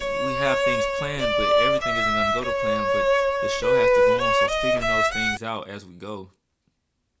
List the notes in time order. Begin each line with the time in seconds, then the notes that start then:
0.00 C#5
1.18 D5
1.81 E5
2.43 C#5
3.62 B4
4.18 C#5
4.48 D#5
4.81 E5
5.11 F#5